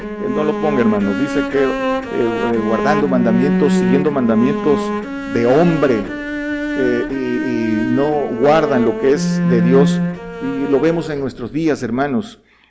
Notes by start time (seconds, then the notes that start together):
0.00 G#3
1.00 C#4
1.53 C4
2.03 A#3
2.54 G#3
3.04 F#3
4.07 G#3
5.03 C#4
6.07 D4
7.13 D#4
8.12 A3
9.13 F3
10.14 A#3